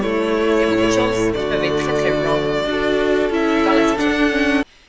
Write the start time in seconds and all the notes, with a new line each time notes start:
0.00 A3 E4 C#5
0.68 A2
1.33 D3 F#4 D5
2.64 D4 F#4 A4
3.29 C#4 E4 E5
3.96 D4 F#5
4.29 C#4